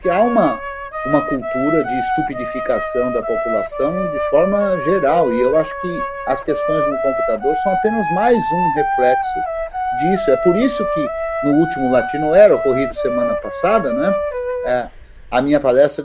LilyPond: \new Staff \with { instrumentName = "flute" } { \time 4/4 \tempo 4 = 130 cis''2 dis''4 e''4 | fis''4 dis''2 e''4 | d''2 cis''4 b'4 | cis''2 d''4 e''4 |
fis''4 gis''4 a''4 g''4 | fis''8 e''8 fis''4 e''4 d''4 | e''4 fis''2 e''4 | d''4 cis''4 d''4 b'4 | }